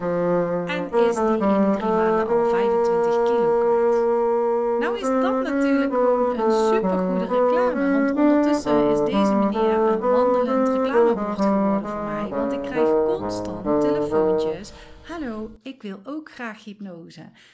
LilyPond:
\new Staff \with { instrumentName = "bassoon" } { \time 4/4 \tempo 4 = 132 f2 ais8 a8 g4 | a4 ais2.~ | ais2. c'4 | cis'4 b4 a4 fis4 |
b4 cis'4 d'4 d4 | g4 a4 b4 c'4 | ais8 gis8 g4 gis4 cis4 | dis4 gis,4 d4 dis4 | }